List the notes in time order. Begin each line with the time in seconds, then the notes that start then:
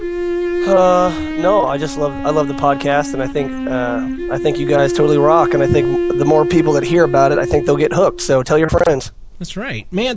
0.00 F4
0.82 D#4
1.68 C#4
3.35 C4
4.17 F4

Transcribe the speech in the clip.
Uh, no, I just love I love the podcast, and I think uh, I think you guys totally rock, and I think the more people that hear about it, I think they'll get hooked. So tell your friends. That's right, man.